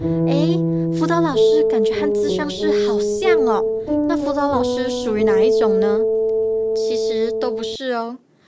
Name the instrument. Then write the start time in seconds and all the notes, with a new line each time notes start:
tuba
0.00 E3
1.32 A3
1.94 G#3
2.27 F#3
2.58 G#3
3.21 A3
3.87 D4
4.19 C#4
4.52 B3
5.17 A3